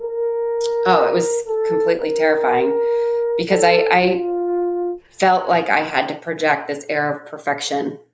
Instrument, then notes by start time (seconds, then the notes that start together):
horn
0.00 A#4
1.46 A4
1.99 A#4
3.48 A4
4.00 F4